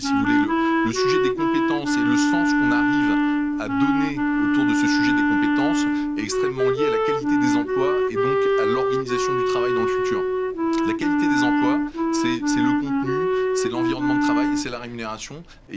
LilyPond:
\new Staff \with { instrumentName = "clarinet" } { \time 4/4 \tempo 4 = 131 cis'8 d'8 e'4 fis'4 e'4 | d'1 | cis'4 d'2.~ | d'4.~ d'16 fis'8 g'8 a'4 d'16~ |
d'8. fis'4 g'2 fis'16~ | fis'2. e'4 | d'2 e'4 d'4 | cis'8 fis'4. e'8 d'4. | }